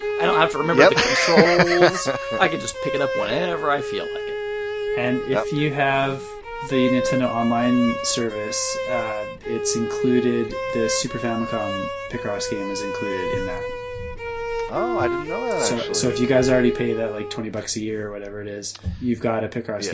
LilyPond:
\new Staff \with { instrumentName = "violin" } { \time 4/4 \tempo 4 = 110 gis'4 ais'4 c''4 cis''4~ | cis''4 c''4 gis'2~ | gis'2.~ gis'8. ais'16~ | ais'16 c''4 cis''2 c''8.~ |
c''4~ c''16 gis'2 c''8.~ | c''16 cis''2 b'4.~ b'16~ | b'2 ais'4 f'4 | ais'4 gis'2. | }